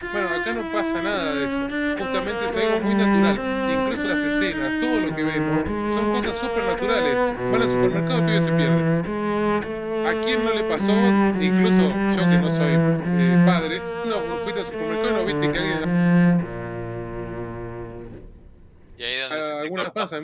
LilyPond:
\new Staff \with { instrumentName = "cello" } { \time 4/4 \tempo 4 = 106 f'4 e'4 cis'4 d'8 c'8 | ais8 a8 g4 c'4 d'4 | dis'4 dis4 gis4 ais4 | b4 b,4 e2 |
gis4 a2 g4 | fis4 g8 f8 e4 f4 | ais2 a4 d8 dis8 | f4 ais,2. | }